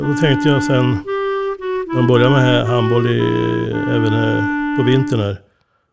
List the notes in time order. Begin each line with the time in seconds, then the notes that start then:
0.00 D4
1.04 G4
1.58 F#4
1.86 E4
2.11 D4
2.61 F#4
3.15 E4
3.69 D4